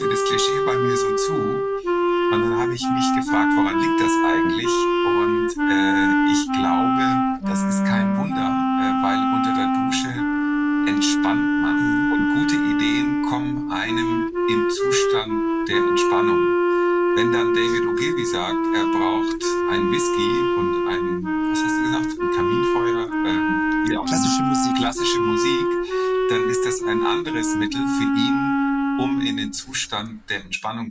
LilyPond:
\new Staff \with { instrumentName = "clarinet" } { \time 4/4 \tempo 4 = 65 g'2 f'4 c'8 d'8 | e'4 f'4 d'4 c'4 | g4 c'2 d'4~ | d'2. e'8 f'8 |
g'8 e'8 f'2. | e'4 f'2 dis'4 | f'4 dis'4 c'4 f'4 | fis'4 f'8 dis'8 cis'2 | }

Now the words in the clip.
dir das Klischee bei mir so zu? Und dann habe ich mich gefragt, woran liegt das eigentlich? Und äh, ich glaube, das ist kein Wunder, äh, weil unter der Dusche entspannt man. Mhm. Und gute Ideen kommen einem im Zustand der Entspannung. Wenn dann David Ogilvy sagt, er braucht ein Whisky und ein, was hast du gesagt, ein Kaminfeuer, ähm, wie auch klassische Musik, klassische Musik, dann ist das ein anderes Mittel für ihn, um in den Zustand der Entspannung